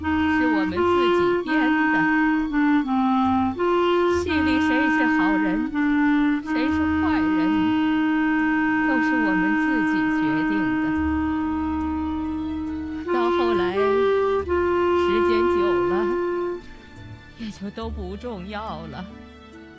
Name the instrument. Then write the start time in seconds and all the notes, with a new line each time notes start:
clarinet
0.00 D#4
0.73 F4
1.44 D#4
2.49 D4
2.83 C4
3.55 F4
4.25 D#4
5.70 D4
6.42 D#4
13.05 F4
13.72 G4
14.45 F4